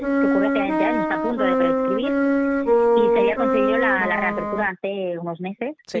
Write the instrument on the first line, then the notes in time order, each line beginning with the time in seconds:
bassoon
0.00 C#4
0.67 D#4
1.36 C4
2.01 C#4
2.65 A#3
3.35 C4
3.98 G#3